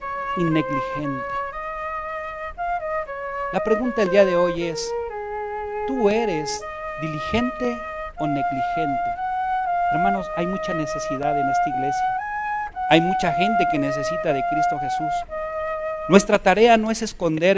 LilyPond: \new Staff \with { instrumentName = "flute" } { \time 4/4 \tempo 4 = 118 cis''4 c''4 cis''4 dis''4~ | dis''4 f''8 dis''8 cis''4 dis''8 cis''8 | c''4 ais'4 gis'2~ | gis'4 dis''2. |
f''2 fis''4 f''4 | dis''2 f''4 fis''4 | gis''4 fis''4 f''4 dis''4 | f''4 fis''8 f''8 dis''2 | }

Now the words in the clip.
y negligente. La pregunta del día de hoy es, ¿Tú eres diligente o negligente? Hermanos, hay mucha necesidad en esta iglesia. Hay mucha gente que necesita de Cristo Jesús. Nuestra tarea no es esconder